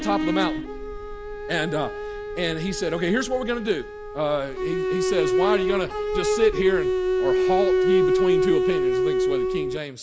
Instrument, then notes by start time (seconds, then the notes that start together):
viola
0.00 D#4
0.64 G#4
4.56 F#4
5.89 G#4
6.52 F#4